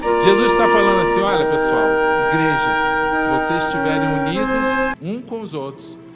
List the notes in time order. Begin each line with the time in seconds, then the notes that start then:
0.00 A#3 F4 D5 A#5
1.24 D#3 D#4 A#4 G5
3.10 D#4
3.71 C#4
4.33 C4 C5 G#5